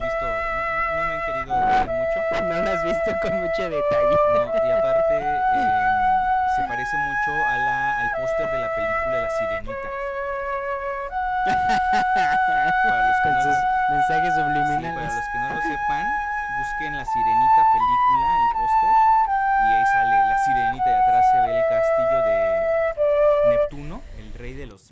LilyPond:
\new Staff \with { instrumentName = "flute" } { \time 4/4 \tempo 4 = 81 e''2 fis''8 e''4.~ | e''4 d''4 e''4 fis''4~ | fis''4 gis''2 e''4~ | e''4 cis''2 fis''4~ |
fis''1 | gis''2. a''4 | b''8 ais''8 a''4 g''2 | fis''4 e''2 d''4 | }